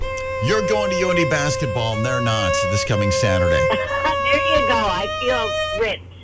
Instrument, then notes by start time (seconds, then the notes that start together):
violin
0.01 C5
1.91 C#5
2.90 C5
3.87 C#5
4.84 D#5